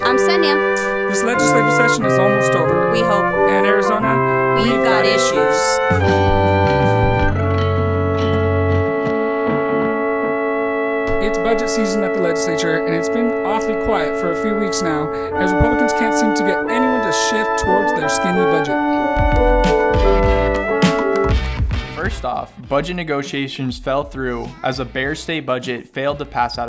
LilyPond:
<<
  \new Staff \with { instrumentName = "trumpet" } { \time 4/4 \tempo 4 = 90 d''2 f''4 dis''4 | d''2 c''4 e''4 | fis''4 g''2 e''4~ | e''1~ |
e''1~ | e''2. fis''4~ | fis''4 a''2 g''4 | fis''2 e''2 | }
  \new Staff \with { instrumentName = "horn" } { \time 4/4 b'2 c''8 b'8 c''4~ | c''4 b'4 g'4 c''4~ | c''4 b'2 a'4~ | a'1~ |
a'1~ | a'1~ | a'1~ | a'4 b'2 a'8 g'8 | }
  \new Staff \with { instrumentName = "trombone" } { \time 4/4 g'2 f'4 g'4 | gis'8 f'8 d'8 g'16 f'16 e'4 g'4 | a'4 d'2 cis'4~ | cis'1~ |
cis'1~ | cis'2. d'4~ | d'4 e'4. d'8 e'8 cis'8 | d'2. cis'4 | }
  \new Staff \with { instrumentName = "tuba" } { \time 4/4 g2 d4 c4 | f4 g4 c4 c'8 b8 | a4 g2 a4~ | a1~ |
a1~ | a2. d'4~ | d'4 cis'4. b8 cis'8 a8 | d'8 cis'8 b8 a8 g4 a4 | }
>>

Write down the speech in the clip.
I'm Senya. This legislative session is almost over. We hope. and Arizona, We've, got, issues. It's budget season at the legislature, and it's been awfully quiet for a few weeks now, as Republicans can't seem to get anyone to shift towards their skinny budget. First off, budget negotiations fell through as a bare state budget failed to pass out